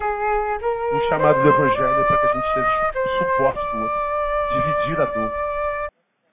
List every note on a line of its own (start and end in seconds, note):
0.00 0.58 G#4
0.61 1.18 A#4
1.18 1.74 C5
1.74 2.32 D5
2.32 2.91 D#5
2.94 3.53 C5
3.54 5.89 D5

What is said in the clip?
O chamado do Evangelho é para que a gente seja suporte do outro. Dividir a dor.